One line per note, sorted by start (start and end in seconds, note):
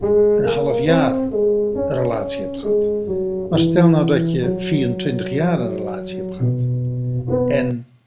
0.01 0.44 G#3
0.44 0.87 A#3
0.87 1.31 C4
1.31 1.75 G#3
1.75 2.63 C#4
2.63 3.06 G#3
3.06 3.51 F#3
3.53 4.41 E3
4.42 6.40 F#3
6.40 7.28 B2
7.30 7.71 B3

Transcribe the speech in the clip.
een half jaar een relatie hebt gehad. Maar stel nou dat je 24 jaar een relatie hebt gehad. En